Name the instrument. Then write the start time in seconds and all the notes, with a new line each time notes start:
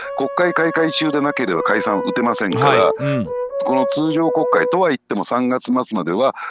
horn
0.01 C#5
1.51 B4
2.49 A4
2.98 D5
3.25 B4
3.49 C#5
4.02 B4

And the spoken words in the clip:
国会開会中でなければ解散打てませんから、はいうん。この通常国会とは言っても3月末までは、